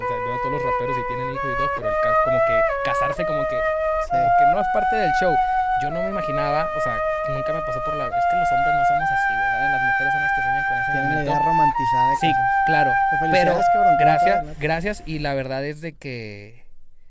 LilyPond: \new Staff \with { instrumentName = "flute" } { \time 4/4 \tempo 4 = 133 b'2. cis''4 | dis''4 e''4 cis''4 dis''4~ | dis''4 f''4 fis''2~ | fis''4 e''8 dis''2~ dis''8~ |
dis''2 f''2 | g''1~ | g''4 a''4 ais''4 g''4~ | g''2 f''2 | }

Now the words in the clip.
O sea, veo a todos los raperos y tienen hijos y todo, pero el como que casarse como que Sí. como que no es parte del show. Yo no me imaginaba, o sea, nunca me pasó por la... Es que los hombres no somos así, güey. Las mujeres son las que sueñan con ese Tienen la momento. idea romantizada de Sí, casarse. claro. Pues pero cabrón, gracias, gracias. Y la verdad es de que